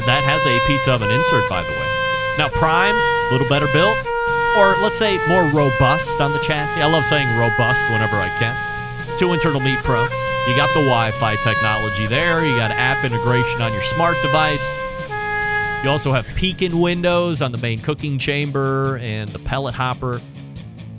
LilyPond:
\new Staff \with { instrumentName = "oboe" } { \time 4/4 \tempo 4 = 119 c''2 b'4 c''4~ | c''4 ais'2 c''4 | ais'2 a'4 c''4 | ais'4 gis'2.~ |
gis'2 ais'4 gis'8 ais'8 | c''2 cis''2 | c''8 ais'8 gis'4 ais'4 c''4~ | c''2 gis'2 | }